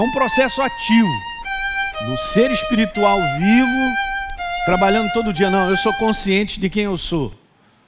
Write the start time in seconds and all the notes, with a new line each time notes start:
0.00 A5
0.45 A#5
1.44 G5
1.93 D#5
2.94 F5
3.39 G5
4.37 F5
5.34 G5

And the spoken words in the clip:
um processo ativo do ser espiritual vivo, trabalhando todo dia. Não, eu sou consciente de quem eu sou.